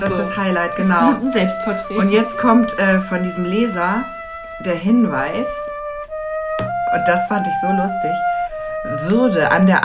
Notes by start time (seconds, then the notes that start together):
0.00 D5
1.23 E5
1.83 D5
3.02 E5
4.85 D5
6.08 D#5
6.66 F5
7.28 G5
7.87 F5
8.48 D#5
9.11 D5